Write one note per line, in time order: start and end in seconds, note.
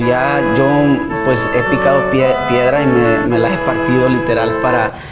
0.00 1.07 E3
0.00 1.61 E4
0.00 1.08 G#4
0.00 1.07 B4
1.08 1.35 A3
1.08 2.17 A4
1.08 1.65 C#5
1.35 1.63 G#3
1.61 2.17 F#3
1.61 2.16 F#4
1.61 2.19 D5
2.17 2.71 G#3
2.17 2.74 B3
2.17 2.71 B4
2.17 2.72 E5
2.71 3.26 A3
2.71 3.01 C#4
2.71 3.27 A4
2.71 3.27 C#5
3.02 3.29 D4
3.27 4.33 E3
3.27 4.89 E4
3.27 4.34 G#4
3.27 4.35 B4
4.33 4.60 A3
4.33 4.89 A4
4.33 4.89 C5
4.63 4.89 B3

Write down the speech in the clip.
Ya yo pues he picado pie- piedra y me, me la he partido literal para